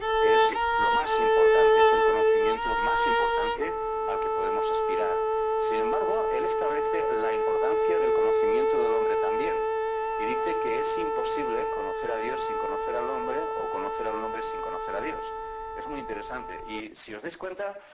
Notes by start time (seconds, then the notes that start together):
0.00 A4
0.54 A#4
1.04 A4
2.56 A#4
3.59 A4